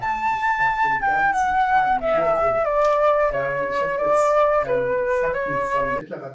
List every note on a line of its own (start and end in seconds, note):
0.00 1.00 A5
1.01 1.32 G5
1.32 1.99 F#5
2.00 2.65 E5
2.65 3.31 D5
3.32 3.98 C#5
3.98 4.64 D5
4.66 5.33 B4
5.33 6.00 C#5